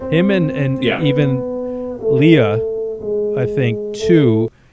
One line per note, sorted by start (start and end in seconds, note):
0.00 0.99 C4
1.00 2.00 B3
2.00 3.00 A3
3.00 3.99 G#3
3.99 4.48 A3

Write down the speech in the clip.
Him and and Yeah. even Leah, I think too,